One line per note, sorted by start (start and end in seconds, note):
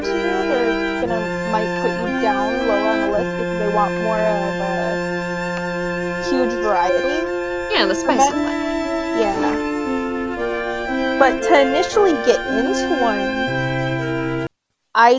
0.00 1.04 G3
0.00 1.05 E4
0.00 1.03 A#4
0.00 1.04 G5
1.04 2.05 F3
1.04 2.58 F4
1.04 8.29 C5
1.04 2.06 A5
2.05 3.09 C4
2.05 3.09 G5
2.58 3.10 E4
3.10 6.21 F3
3.10 8.27 F4
3.10 6.73 A5
6.21 7.75 F4
6.73 7.25 G5
7.26 10.36 A5
7.75 8.27 E4
8.29 8.81 D4
8.29 9.33 E4
8.29 9.32 E5
8.81 9.32 C#4
9.32 9.84 D4
9.32 10.86 F4
9.32 10.36 A4
9.84 10.36 C4
10.36 10.87 A#3
10.36 10.87 D5
10.36 11.40 G5
10.86 11.39 C4
10.86 11.37 E4
10.86 11.91 C5
11.39 11.91 A3
11.39 13.46 F4
11.39 11.90 F5
11.90 12.43 A#3
11.90 12.42 D5
11.90 14.47 G5
12.44 13.46 C4
12.44 13.98 C5
13.46 14.47 C3
13.46 14.47 E4
13.98 14.47 A#4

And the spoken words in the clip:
to you, they're gonna might put you down lower on the list because they want more of a huge variety. Yeah, the spice of life. Yeah. But to initially get into one, I